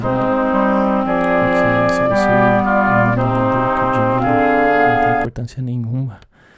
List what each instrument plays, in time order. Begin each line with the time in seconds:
0.00 bassoon G#3, clarinet C4, oboe D#4, flute C5
0.52 bassoon G3
1.05 bassoon F3, oboe G#4, flute D5
2.09 bassoon G3, clarinet B3, oboe G4
2.64 oboe F4
3.13 bassoon C3, clarinet C4, oboe D#4, flute C5
4.20 bassoon D3, oboe G#4, flute F5
4.73 clarinet B3